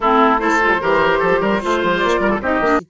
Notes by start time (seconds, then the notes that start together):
0.00 A3 C4 E4 A4
0.39 E4 A4 C5
0.60 F4
0.81 E3 G4 A#4
1.19 F3 A4
1.40 G3 A#4
1.61 A3 F4 C5
1.83 F3
1.97 A#3 D5
2.19 G3 A#4
2.29 A4
2.41 C4 D#4 G4 D#5
2.60 A#3 D4